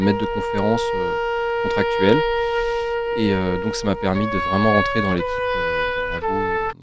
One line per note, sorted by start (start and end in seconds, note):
0.00 4.13 A#4
4.13 5.17 C#5
5.18 6.21 B4
6.21 6.73 A4